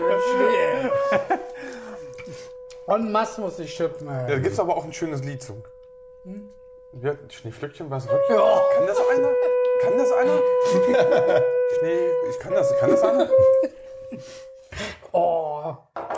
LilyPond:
\new Staff \with { instrumentName = "horn" } { \time 4/4 \tempo 4 = 140 b'2 cis''4 b'4~ | b'1~ | b'1~ | b'1~ |
b'2~ b'8. cis''4~ cis''16~ | cis''8. b'2.~ b'16~ | b'1~ | b'4 cis''2 c''4 | }